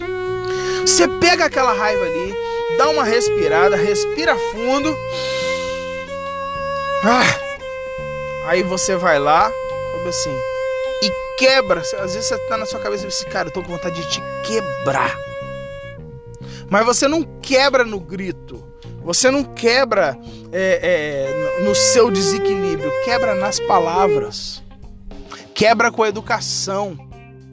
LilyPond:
\new Staff \with { instrumentName = "violin" } { \time 4/4 \tempo 4 = 79 fis'2 b'4 ais'4 | gis'4. ais'8 c''2 | cis''2 c''2~ | c''1~ |
c''2 cis''2~ | cis''4 ais'2.~ | ais'1 | c''4 g'4 c''4 ais'8 gis'8 | }